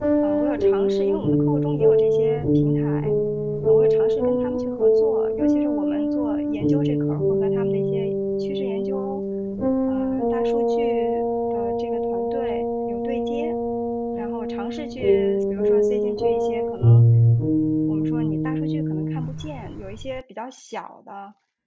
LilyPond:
\new Staff \with { instrumentName = "tuba" } { \time 4/4 \tempo 4 = 100 d'4 g4 d4 a4 | d4 gis4 a4 b4 | a4 d'2 d4 | g1 |
c'4 ais2.~ | ais1~ | ais4 g4 gis4 ais4 | ais,4 dis2. | }